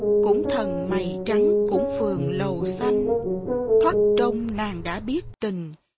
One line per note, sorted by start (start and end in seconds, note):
0.00 0.43 G#3
0.44 0.87 C#4
0.88 1.27 F#3
1.27 1.70 G#3
1.72 2.15 C#4
2.16 2.59 C#3
2.60 2.79 F#3
2.79 3.01 G#3
3.05 3.24 A#3
3.24 3.46 F#3
3.47 3.67 B3
3.67 3.88 A3
3.90 4.34 G#3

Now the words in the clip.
cũng thần mày trắng cũng phường lầu xanh. Thoát trong nàng đã biết tình,